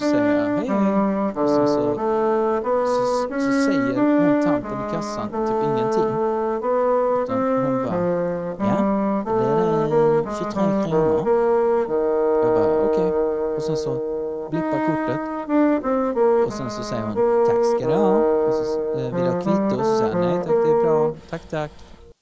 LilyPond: \new Staff \with { instrumentName = "bassoon" } { \time 4/4 \tempo 4 = 91 d'4 g4 d4 a4 | b4 cis'4 d'4 gis4 | a2 b4 c'4 | f4 g4 a4 ais8 gis8 |
g8 dis8 ais4 dis2~ | dis2 dis'4. d'8 | c'8 ais8 gis4 ais4 dis4~ | dis4 f8 g8 a8 f8 ais4 | }